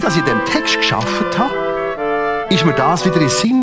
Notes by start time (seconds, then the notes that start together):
0.00 C4 E4 G4 C5
0.26 B3
0.48 A3 A4
0.97 G3 F4 B4 D5
1.21 F3
1.47 E3 G4 E5
1.75 C#5
1.94 D3 A4 D5 F5
2.44 A3 C#5 E5
2.69 G4
2.95 B3 F#4 B4 D5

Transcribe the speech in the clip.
das in dem Text geschaffen habe, ist mir das wieder in den Sinn